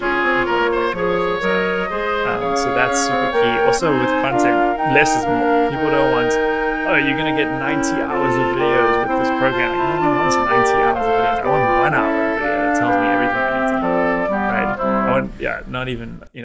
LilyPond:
<<
  \new Staff \with { instrumentName = "flute" } { \time 4/4 \tempo 4 = 126 cis''2. dis''4~ | dis''4 f''2 g''4 | gis''4 f''4 g''4 f''4 | g''1~ |
g''4 a''4 g''2 | a''2 g''4 f''4 | g''4 e''4 f''2 | e''4 d''2 c''4 | }
  \new Staff \with { instrumentName = "oboe" } { \time 4/4 gis'4 ais'8 c''8 cis''2 | c''4 cis''2. | c''4 ais'2.~ | ais'1~ |
ais'4 a'4 d''4 c''4~ | c''4 d''2 c''4 | d''4 a'2 g'4~ | g'4 a'4 g'8 f'8 e'4 | }
  \new Staff \with { instrumentName = "clarinet" } { \time 4/4 f'2 gis'4 ais'4 | gis'2. ais'4 | dis'4 f'4 dis'4 d'4 | dis'1 |
e'4 f'2 e'4 | f'2 g'4 a'4 | g'8 f'8 e'4 d'2 | c'2 b4 g4 | }
  \new Staff \with { instrumentName = "bassoon" } { \time 4/4 cis'8 c'8 ais4 f4 fis4 | gis4 cis4 cis'8 c'8 ais4 | c'4 d'4 dis'4 ais4 | dis2. dis'4 |
cis'4 c'4 ais4 c'4 | f'8 e'8 d'8 c'8 ais4 a4 | b4 cis'4 d'4 b4 | c'4 f4 g4 c4 | }
>>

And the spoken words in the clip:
you you want to like level things up. Um, so that's super key. Also with content, less is more. People don't want oh, you're going to get 90 hours of videos with this program. Like, no one wants 90 hours of videos. I want one hour of video that tells me everything I need to know. Right. I want, yeah, not even, you